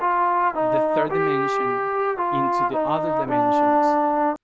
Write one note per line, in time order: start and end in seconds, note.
0.00 0.54 F4
0.54 1.09 D#4
1.10 2.17 G4
2.17 2.71 F4
2.72 3.26 D#4
3.27 4.36 D4